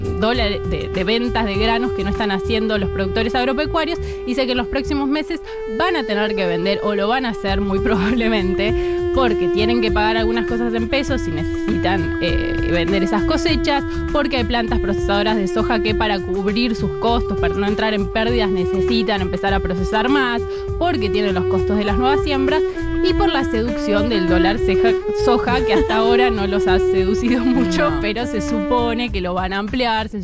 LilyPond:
\new Staff \with { instrumentName = "viola" } { \time 4/4 \tempo 4 = 66 g'1~ | g'2 a'2 | g'4 f'2. | e'1 |
f'2 g'2 | fis'4 g'2 fis'4 | g'8 fis'8 e'4 d'8 e'8 fis'8 gis'8 | a'8 g'8 fis'4 e'4 d'4 | }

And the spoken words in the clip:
dólares de, de ventas de granos que no están haciendo los productores agropecuarios. Dice que en los próximos meses van a tener que vender o lo van a hacer muy probablemente porque tienen que pagar algunas cosas en pesos si necesitan eh, vender esas cosechas, porque hay plantas procesadoras de soja que para cubrir sus costos, para no entrar en pérdidas, necesitan empezar a procesar más, porque tienen los costos de las nuevas siembras y por la seducción del dólar ceja- soja que hasta ahora no los ha seducido mucho, No. pero se supone que lo van a ampliar, se